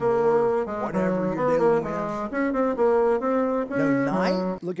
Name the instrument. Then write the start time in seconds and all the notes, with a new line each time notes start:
bassoon
0.00 A#3
0.66 G#3
0.93 F#3
1.35 B3
1.58 A#3
1.83 G#3
2.31 C#4
2.53 C4
2.76 A#3
3.20 C4
3.69 C#4
4.11 F#3